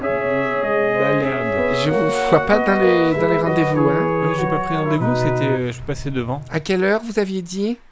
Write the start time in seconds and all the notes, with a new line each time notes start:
0.00 C#4 G#4 C#5 E5
0.62 G#3 D#5
0.93 C5
1.22 C#4 C#5 E5
1.56 B3
1.87 A#3 F#4 F#5
2.49 B3 B4 D#5
2.81 A#3
3.11 G#3 E4 E5
3.43 F#3 F#4 D#5
3.74 E3 G#4 C#5
4.37 F#3 F#4
4.71 A#4
4.84 E4
4.99 B2 D#4 F#4 B4